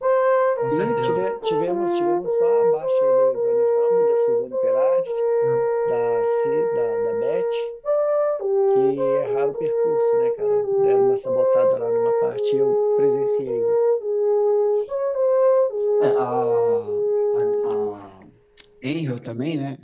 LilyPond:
\new Staff \with { instrumentName = "horn" } { \time 4/4 \tempo 4 = 107 c''4 ais'4. a'8 f'4 | ais'4 c''4 ais'2 | c''4 ais'2.~ | ais'2 d''4 g'4 |
c''8 gis'8 ais'4. gis'8 g'4 | c''4 ais'4 gis'2 | ais'4 gis'4. cis''8 c''4 | gis'4 ais'4 gis'2 | }